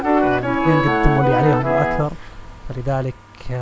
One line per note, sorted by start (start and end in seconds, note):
0.00 0.41 D4
0.00 0.42 F#4
0.00 0.21 A4
0.00 0.40 F#5
0.21 0.41 B4
0.41 0.61 C#4
0.41 1.22 E4
0.41 1.21 C#5
0.41 0.82 G#5
0.62 0.82 B3
0.84 1.20 A3
0.84 1.61 F#5
1.20 1.60 B3
1.20 1.61 D#4
1.20 1.42 B4
1.44 1.64 A4
1.61 2.02 E3
1.61 2.02 B3
1.61 2.04 G#4
1.61 2.01 E5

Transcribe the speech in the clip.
آه، الاثنين قدموا اللي عليهم وأكثر. فلذلك